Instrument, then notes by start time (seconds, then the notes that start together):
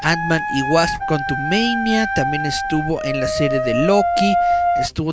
flute
0.00 G#5
0.99 G5
2.94 D#5
3.90 F5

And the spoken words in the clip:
Ant-Man y Wasp Contumania. También estuvo en la serie de Loki. Estuvo